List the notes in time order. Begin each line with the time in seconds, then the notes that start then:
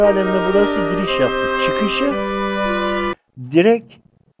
0.00 D#4 G4 A#4 D#5
0.53 D4
1.06 C4 C5
2.08 G3 B4 D5
2.64 F4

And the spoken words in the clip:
alemine burası giriş yaptı. Çıkışı direkt